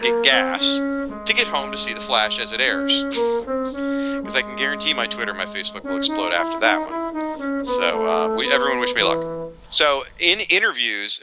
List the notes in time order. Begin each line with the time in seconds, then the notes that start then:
0.00 A#3
0.29 C4
0.55 C#4
1.09 G#3
2.65 C#4
3.14 A#3
3.46 C4
3.72 C#4
4.22 G#3
5.83 C#4
6.07 D#4
6.35 E4
6.62 D#4
6.89 E4
7.13 D#4
7.38 C#4
7.65 B3
7.90 A3
8.42 B3
8.97 E3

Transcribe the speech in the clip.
get gas to get home to see the Flash as it airs. Because I can guarantee my Twitter, and my Facebook will explode after that one. So uh, we, everyone, wish me luck. So in interviews,